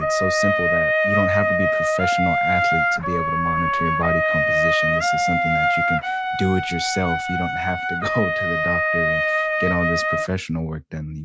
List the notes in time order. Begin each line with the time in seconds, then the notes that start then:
0.00 D#5
1.99 F5
3.02 C#5
4.02 D#5
5.00 F5
6.02 F#5
8.01 D#5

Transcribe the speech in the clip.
It's so simple that you don't have to be a professional athlete to be able to monitor your body composition. This is something that you can do it yourself. You don't have to go to the doctor and get all this professional work done.